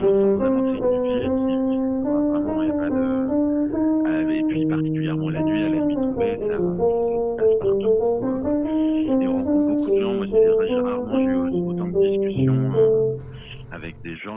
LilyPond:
\new Staff \with { instrumentName = "tuba" } { \time 4/4 \tempo 4 = 146 g4 c'4 b4 c'4~ | c'4 d'4 dis'8 d'8 c'4 | d'4 dis'2 dis4~ | dis4 dis'4 d'8 c'8 ais8 gis8 |
f8 ais4. a8 g8 a8 ais8 | c'8 d'8 dis'4 c'4 d'4 | g4 a4 b4 c'4 | f4 g4 c4 a4 | }